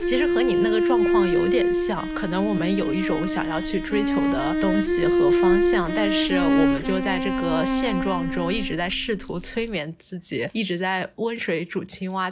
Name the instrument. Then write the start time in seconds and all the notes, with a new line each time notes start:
viola
0.00 F4
1.96 D#4
3.89 C#4
4.38 D#4
4.86 F4
5.87 D#4
6.29 C#4
6.82 C4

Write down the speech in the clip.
其实和你那个状况有点像，可能我们有一种想要去。追求的东西和方向，但是我们就在这个现状中一直在试图催眠自己，一直在温水煮青蛙。